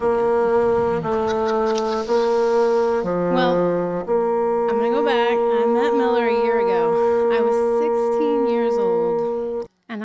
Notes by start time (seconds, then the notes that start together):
0.00 A#3
1.02 A3
2.07 A#3
3.03 F3
4.05 A#3